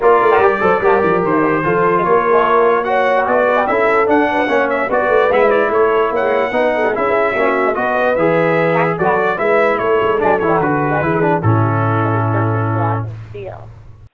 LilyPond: <<
  \new Staff \with { instrumentName = "trumpet" } { \time 4/4 \tempo 4 = 147 d''2. c''4~ | c''4 cis''2 fis''4 | d''4 e''4 fis''4. e''8 | d''4 e''8 d''8 cis''4 fis''4~ |
fis''4 e''2 dis''4 | e''2 d''4 e''4 | cis''4 d''8 cis''8 b'2 | a'1 | }
  \new Staff \with { instrumentName = "horn" } { \time 4/4 ais'4. c''8 ais'2 | a'4 ais'2 cis''4 | b'4 a'4. b'8 cis''4 | b'2 a'4 cis''4 |
b'8 a'8 gis'4 fis'4 b'4~ | b'2 a'4 b'4 | a'2. gis'4 | e'1 | }
  \new Staff \with { instrumentName = "trombone" } { \time 4/4 f'4 g'8 a'8 g'2 | f'2. fis'4~ | fis'4 e'4 d'4 cis'4 | fis'4 e'2. |
dis'4 e'4 cis'4 fis'4 | gis'2 fis'4 e'4~ | e'4 d'8 e'8 fis'4 e'8 d'8 | cis'1 | }
  \new Staff \with { instrumentName = "tuba" } { \time 4/4 ais8 a8 g8 fis8 g8 f8 dis4 | f4 ais2. | b4 cis'4 d'4 ais4 | b8 a8 gis4 a4 ais4 |
b4 cis'4 ais4 b4 | e2 fis4 gis4 | a8 gis8 fis8 e8 d4 e4 | a,1 | }
>>